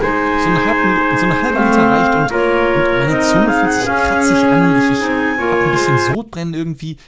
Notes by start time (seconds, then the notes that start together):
0.00 G#3 D#4 C5 G#5
1.50 A3 C4 F5
2.30 A#3 F4 A#4 C#5
3.05 C4 D#4 D#5
3.46 G#4 F5
3.65 F#5
3.82 C#4 F5
4.24 C#5
4.62 G#5
4.98 C4 D#4
5.37 A#3 F4 C#5
5.75 G#3 C5